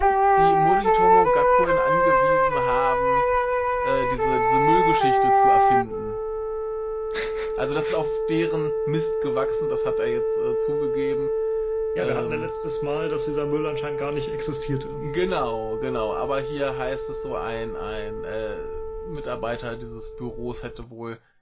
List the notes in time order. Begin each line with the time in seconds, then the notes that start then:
0.00 G4
0.84 A4
1.24 B4
1.67 C5
2.50 B4
4.18 A4
5.00 G4
5.83 A4